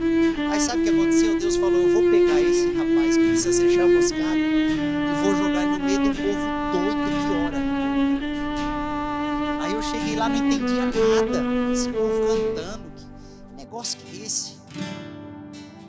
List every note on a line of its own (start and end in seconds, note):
0.00 0.34 E4
0.36 0.70 D4
0.72 1.40 E4
1.41 2.74 F4
2.74 3.42 E4
3.44 4.10 F4
4.10 4.77 D#4
4.77 5.79 D4
5.79 6.13 C#4
6.16 7.51 D4
7.51 8.19 C#4
8.20 10.23 D4
10.23 10.57 C#4
10.59 10.93 B3
10.94 11.27 A3
11.27 11.93 B3
11.93 12.61 A3